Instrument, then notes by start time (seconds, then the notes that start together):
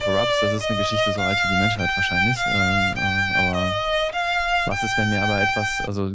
violin
0.00 D5
0.60 D#5
1.17 F5
1.78 G5
2.36 F5
2.95 G5
3.53 D#5
4.12 F5
4.70 G5